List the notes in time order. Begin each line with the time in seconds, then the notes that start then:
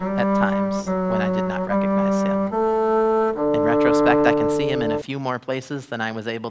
0.00 G3
0.86 F#3
1.68 G3
2.50 A3
3.34 D3